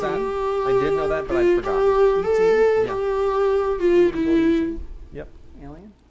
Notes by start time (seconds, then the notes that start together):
0.00 G4
1.29 F4
1.64 G4
2.23 A4
2.87 G4
3.79 F4
4.13 E4